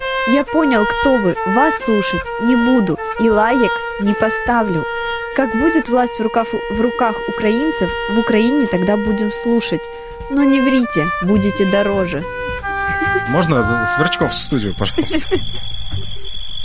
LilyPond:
\new Staff \with { instrumentName = "oboe" } { \time 4/4 \tempo 4 = 133 c''4 ais'2 a'4 | c''4 ais'4. a'8 ais'4~ | ais'4 a'4 ais'2 | a'4 ais'2.~ |
ais'1~ | ais'2. c''4 | d''4 c''2 b'4 | g'2 f'2 | }